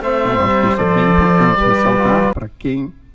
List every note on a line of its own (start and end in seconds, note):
0.00 0.39 A3
0.00 0.77 C4
0.00 1.58 C5
0.00 0.77 E5
0.39 0.77 G3
0.77 1.54 F3
0.77 1.55 A4
0.77 2.33 D5
1.54 2.32 G3
1.54 1.95 G4
1.54 2.33 B4
1.97 2.33 F4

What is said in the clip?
Então, acho que isso é bem importante ressaltar para quem